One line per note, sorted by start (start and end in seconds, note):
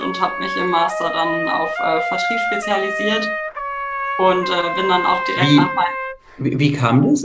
0.00 0.88 C#5
0.89 1.75 D#5
1.75 2.61 F5
2.61 3.50 D#5
3.55 4.42 C#5
4.42 6.18 C5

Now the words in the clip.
und habe mich im Master dann auf äh, Vertrieb spezialisiert und äh, bin dann auch direkt wie, nach meinem... Wie, wie, kam das?